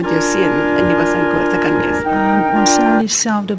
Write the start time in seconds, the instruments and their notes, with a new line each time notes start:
0.00 bassoon D4, clarinet F4, trumpet A#4, flute G#5
2.03 bassoon D#4, clarinet D#4, flute G5
2.52 bassoon D4, clarinet F4